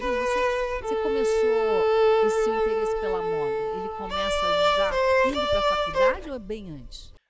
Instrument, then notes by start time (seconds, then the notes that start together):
violin
0.00 B4
0.81 A4
4.09 D5
4.91 C5
5.33 D5
5.93 C5